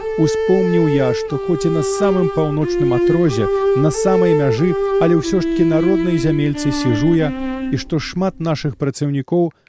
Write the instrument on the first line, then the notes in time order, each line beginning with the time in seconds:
viola
0.00 A4
1.29 G4
2.62 F4
3.28 G4
3.94 A4
4.57 G4
5.23 E4
6.53 D4
7.17 C4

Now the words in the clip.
успомніў я, што хоць і на самым паўночным атрозе, на самай мяжы, але ўсё ж таки народнай зямельцы сіжу я, і што шмат нашых працаўнікоў